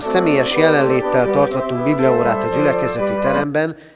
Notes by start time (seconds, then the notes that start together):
0.00 A3 C4 F#4 D5
0.51 B3 G4
0.75 A3 C4
1.00 B3 D4
1.23 G3 B3
1.48 C4 E5
1.74 B3 E4
1.98 A3 A4 C5
2.21 G3
2.49 F3 D5
2.96 G3 G4 B4
3.23 F4